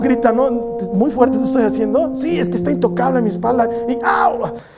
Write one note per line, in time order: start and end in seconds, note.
0.00 1.15 A#3
1.16 2.28 C4
2.28 3.44 F3
3.45 4.59 A#3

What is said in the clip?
grita, ¿no? Muy fuerte te estoy haciendo. Sí, es que está intocable mi espalda. Y ¡au!